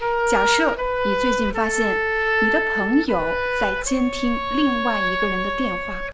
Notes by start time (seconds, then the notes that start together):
0.00 A#4
0.77 B4
1.53 A4
3.08 B4
3.85 C#5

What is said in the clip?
假设你最近发现你的朋友在监听另外一个人的电话，